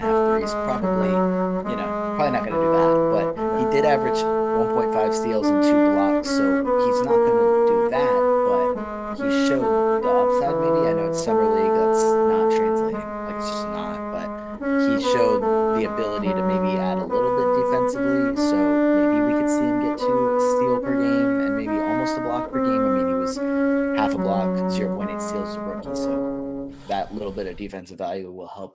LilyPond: \new Staff \with { instrumentName = "bassoon" } { \time 4/4 \tempo 4 = 72 a8 gis8 fis4 gis4 e4 | a2~ a8 d'4 cis'8 | b8 ais4 b4 gis8 cis'8 a8 | b8 e4 a2 gis8~ |
gis4. cis'8 b8 a8 gis8 fis8~ | fis8 b4 cis'8 d'2 | b4 cis'4 dis'4 c'4 | cis'4 fis4 gis4 cis4 | }